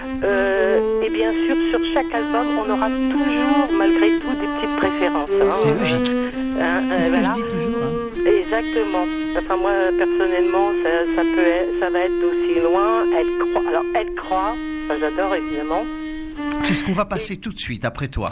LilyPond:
\new Staff \with { instrumentName = "viola" } { \time 4/4 \tempo 4 = 114 c'8 b8 a4 e'2 | d'4 c'4 d'4 e'4 | d'2 g8 a8 b4 | c'2 ais4. f'8 |
dis'2 f'2~ | f'4 e'4 f'2~ | f'2. dis'4~ | dis'2. d'4 | }